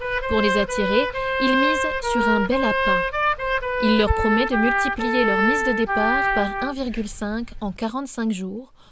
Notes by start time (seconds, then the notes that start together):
0.00 B4
0.21 C5
0.67 B4
1.13 C5
2.02 A#4
2.51 C5
3.12 D5
3.38 C5
3.61 B4
4.05 A4
4.51 G4
4.98 A4
5.86 G4